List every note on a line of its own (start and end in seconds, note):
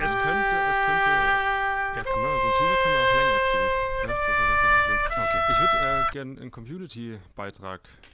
0.00 2.03 G4
2.05 4.07 C5
4.07 5.09 D5
5.09 6.11 E5